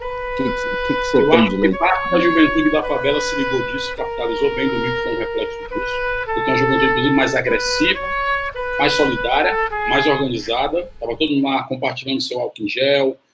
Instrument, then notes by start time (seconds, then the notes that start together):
oboe
0.00 B4
1.72 C#5
2.82 B4
3.97 A#4
5.70 B4
6.26 A4
7.46 B4
7.94 C#5
8.54 B4
9.41 A4
9.70 G#4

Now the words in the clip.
que, que, que, você Eu tem acho de leitura? parte da juventude da favela se ligou disso, capitalizou bem, domingo foi um reflexo disso. Você tem uma juventude, inclusive, mais agressiva, mais solidária, mais organizada. Estava todo mundo lá compartilhando seu álcool em gel,